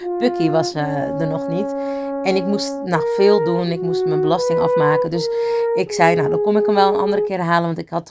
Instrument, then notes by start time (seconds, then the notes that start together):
horn
0.00 F4
0.73 C#4
2.91 A#4
3.65 F#4
4.35 B4
5.12 A#4
5.86 G#4